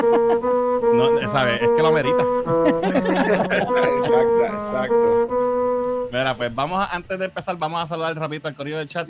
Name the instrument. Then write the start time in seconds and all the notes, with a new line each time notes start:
bassoon
0.00 A#3
0.40 B3
0.80 A#3
1.20 G#3
1.59 A#3
2.02 B3
2.44 E3
2.82 F#3
3.66 B3
4.06 A#3
4.46 G#3
4.87 A#3
5.27 B3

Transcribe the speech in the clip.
No, ¿sabes? Es que lo amerita. Exacto, exacto. Mira, pues vamos a, antes de empezar, vamos a saludar rapidito al correo del chat